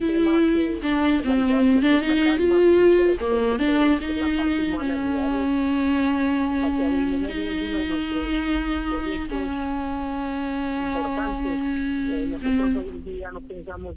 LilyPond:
\new Staff \with { instrumentName = "viola" } { \time 4/4 \tempo 4 = 150 e'2 d'4 c'4~ | c'8 d'8 dis'4 f'2 | ais4 d'4 dis'2 | cis'1~ |
cis'2~ cis'16 dis'4.~ dis'16~ | dis'2.~ dis'16 cis'8.~ | cis'1~ | cis'2. c'4 | }